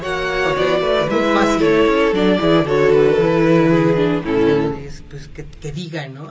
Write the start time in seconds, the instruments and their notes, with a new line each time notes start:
0.00 cello A#3, viola F#4, violin C#5 F#5
0.56 cello B3, violin D5
0.81 cello A3, violin B4
1.08 cello G#3, viola E4, violin E5
1.59 cello A3, violin A4 C#5
1.86 cello C#4
2.12 cello F#3, viola D4, violin D5
2.38 cello E3, viola E4, violin G#4
2.64 cello D3, viola F#4, violin A4 C#5
2.92 violin B4
3.16 cello E3, viola E4
3.69 violin G#4
3.96 viola D4
4.23 cello A2, viola C#4, violin E4 A4